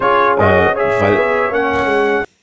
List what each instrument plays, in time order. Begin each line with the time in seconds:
0.00 tuba C#4, trombone F4, horn G#4, trumpet C#5
0.39 trombone F#4, trumpet D#5
0.73 trombone G#4, horn C#5, trumpet E5
1.14 tuba B3
1.50 tuba A#3, trombone C#4, trumpet F#5
1.85 tuba G#3